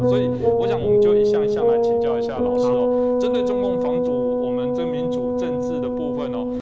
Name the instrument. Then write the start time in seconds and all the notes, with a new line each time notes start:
tuba
0.00 B3
0.42 A#3
0.82 G#3
1.59 A#3
2.37 B3